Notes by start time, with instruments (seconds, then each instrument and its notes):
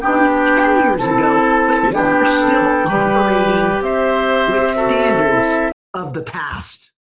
0.00 bassoon B3, clarinet D4, oboe G4, flute G5
0.96 bassoon C4, clarinet E4, oboe A4, flute A5
1.92 bassoon B3, clarinet D4, oboe G4, flute G5
2.40 oboe A4
2.88 bassoon G3, clarinet G4, oboe B4
3.80 bassoon C4, oboe C5, flute E5
4.75 clarinet F#4, oboe A4
5.27 clarinet E4